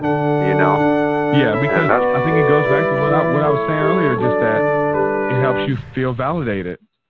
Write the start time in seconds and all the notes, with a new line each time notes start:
0.00 D3 D4 A4 F#5
0.76 D4
1.50 C#4 E4 E5
1.87 B3 F#4 B4 D5
2.29 A3
2.64 G3 E4
3.06 E3
3.41 A3 A4 C#5
3.79 G3
4.17 F#3 D4 D5
4.54 D3
4.93 G3 B4
5.33 G4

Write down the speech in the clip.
You know. Yeah, because I think it goes back to what I what I was saying earlier, just that it helps you feel validated